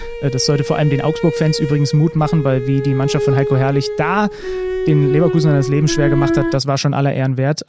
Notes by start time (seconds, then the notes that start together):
0.00 A#4
2.19 G#4
4.42 F#4
5.86 E4